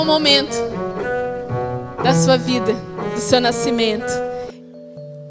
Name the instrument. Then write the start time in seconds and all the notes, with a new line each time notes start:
double bass
0.00 F#3
0.26 G#3
0.47 A#3
0.72 F#3
1.02 B3
1.50 B2
2.02 E3
2.48 F#3
3.01 G#3
3.50 A#3
3.99 B3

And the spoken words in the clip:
o momento da sua vida, do seu nascimento.